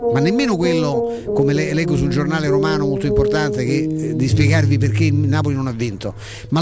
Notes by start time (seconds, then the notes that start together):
0.00 A#3
0.62 B3
0.91 A#3
1.26 G#3
1.52 F#3
1.82 F3
2.45 G3
3.04 G#3
3.64 D#3
4.29 G#2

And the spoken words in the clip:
ma nemmeno quello come le- leggo sul giornale romano molto importante che, eh, di spiegarvi perché il Napoli non ha vinto ma